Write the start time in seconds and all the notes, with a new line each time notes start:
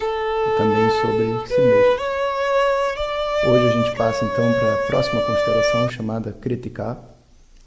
0.00 A4
1.50 B4
1.98 C#5
2.96 D5
3.96 C#5
4.93 D5